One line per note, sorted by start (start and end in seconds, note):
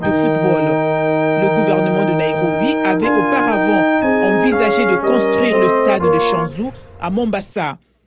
0.00 2.51 D#3
0.00 3.00 D#4
0.00 4.02 A#4
0.00 3.01 G5
2.51 3.01 D#4
3.02 3.50 D4
3.02 3.51 F4
3.02 3.51 G#5
3.50 4.00 D#4
3.50 4.51 D#4
3.50 4.01 G5
4.01 4.51 C4
4.01 5.02 G#4
4.01 4.51 G#5
4.51 5.01 C#4
4.51 5.50 C#4
4.51 5.01 F5
5.01 5.49 G3
5.01 5.50 A#4
5.01 6.00 D#5
5.49 5.99 A3
5.49 5.99 C4
5.49 6.00 C5
5.99 6.50 A#3
5.99 6.49 F4
5.99 6.53 A#4
5.99 6.50 C#5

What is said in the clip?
de football. Le gouvernement de Nairobi avait auparavant envisagé de construire le stade de Shanzu à Mombasa.